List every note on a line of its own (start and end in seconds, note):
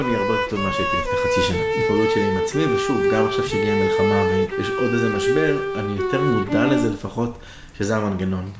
0.00 0.50 B4
0.55 1.05 C#5
1.05 1.51 B4
1.51 2.51 A4
2.52 3.50 G4
3.50 4.49 A4
4.49 5.96 G4
5.96 6.46 F#4
6.48 6.97 D4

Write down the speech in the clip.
אני הרבה יותר טוב ממה שהייתי לפני חצי שנה. התמודדות שלי עם עצמי, ושוב, גם עכשיו שהגיעה מלחמה ויש עוד איזה משבר, אני יותר מודע לזה לפחות. שזה המנגנון.